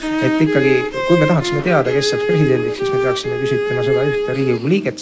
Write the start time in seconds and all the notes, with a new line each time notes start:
0.01 D#4
0.45 G#4
0.91 C5
1.39 F4
1.65 G4
1.84 G#4
2.78 G4
3.22 G#4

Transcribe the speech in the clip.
et ikkagi, kui me tahaksime teada, kes saaks presidendiks, siis me peaksime küsitlema sada ühte Riigikogu liiget,